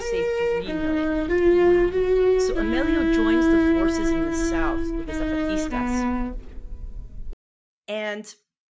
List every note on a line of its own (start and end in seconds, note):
0.00 0.63 A#4
0.67 1.29 D#4
1.29 1.92 F4
1.92 2.54 F#4
2.54 5.07 E4
5.07 5.70 D#4
5.70 6.33 B3